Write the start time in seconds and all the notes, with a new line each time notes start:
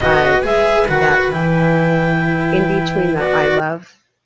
0.00 B3 F#4 B4 D#5
0.42 G#3 G#4 E5
0.87 D#3 F#4 F#5
1.31 E3 E4 G5
3.17 B3 F#4 D5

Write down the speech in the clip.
Uh, that in between the I love,